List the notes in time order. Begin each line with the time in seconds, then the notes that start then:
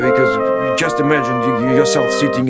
0.00 A3 C4 C5 F5
0.39 D#5
0.80 A#3 F4 A#4 D5
1.60 G3 A#3 D#5
2.03 C4